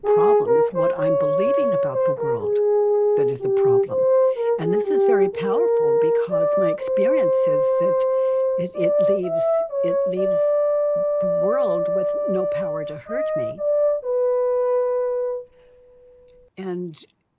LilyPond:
\new Staff \with { instrumentName = "horn" } { \time 4/4 \tempo 4 = 124 gis'4 ais'8 c''8 cis''2 | c''8 ais'8 gis'2 g'4 | c''4 ais'8 gis'8 g'4 ais'4~ | ais'4 d''4 c''2~ |
c''2 d''4 e''4 | cis''4 d''2.~ | d''2. dis''4 | d''4 b'2. | }